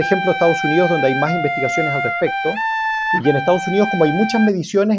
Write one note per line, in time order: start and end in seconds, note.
0.00 1.26 G5
1.26 2.23 F5
2.25 2.55 G5
2.55 3.20 A5
3.24 4.49 G5